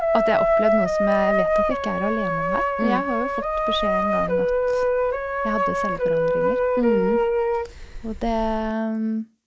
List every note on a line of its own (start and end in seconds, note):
0.00 0.85 E5
0.85 1.70 D#5
1.70 3.41 C#5
3.42 4.27 D#5
4.28 5.12 B4
5.12 5.97 C#5
5.98 6.81 B4
6.81 7.67 A#4